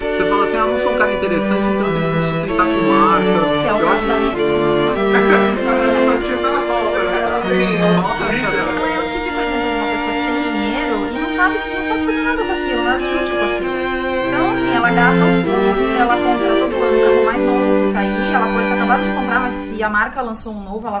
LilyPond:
<<
  \new Staff \with { instrumentName = "violin" } { \time 4/4 \tempo 4 = 97 d''2. e''4 | cis''4 d''4 e''4 d''4 | e''4 c''4 d''2 | dis''4 fis''4 f''2~ |
f''2 g''4. gis''8 | ais''4 gis''4 g''2 | f''4 e''4 d''4 c''4 | b'4 g''2. | }
  \new Staff \with { instrumentName = "violin" } { \time 4/4 a'4 b'2. | a'2~ a'8 g'8 f'4 | g'4 f'2. | fis'8 gis'8 ais'2.~ |
ais'1~ | ais'4 d''4 c''4. ais'8 | a'4 g'4 f'8 g'8 a'4 | d'4 b'2. | }
  \new Staff \with { instrumentName = "viola" } { \time 4/4 fis'2 g'2 | e'4 d'4. cis'8 a4 | ais4 c'4 ais2~ | ais4 dis'2 d'4~ |
d'2 dis'2 | f'2. e'4 | c'4 ais8 c'8 d'8 e'8 fis'4 | g'4 d'2. | }
  \new Staff \with { instrumentName = "cello" } { \time 4/4 d'4 b4 g4 e4 | a8 g8 fis8 d8 a4 d4 | g4 a4 ais2 | fis8 f8 dis4 ais2~ |
ais2 dis'2 | d'4 c'8 ais8 c'4 c4 | f4 g8 a8 ais4 a4 | g1 | }
>>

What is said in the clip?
Você fala assim, ah, não sou um cara interessante, então eu tenho que me sustentar com marca. Que é o eu caso acho- da minha tia. A, a sua tia tá na pauta, né? Ela tem. Ela pauta é a. Ela é o típico exemplo de uma pessoa que tem dinheiro e não sabe, não sabe fazer nada com aquilo, nada de útil com aquilo. Então, assim, ela gasta os tubos, ela compra todo ano o carro mais novo que sair, ela pode estar acabada de comprar, mas se a marca lançou um novo, ela